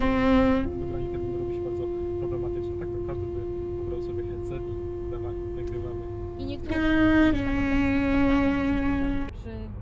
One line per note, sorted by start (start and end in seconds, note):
0.00 0.65 C4
0.65 6.68 F4
6.70 7.33 D#4
7.33 9.28 C#4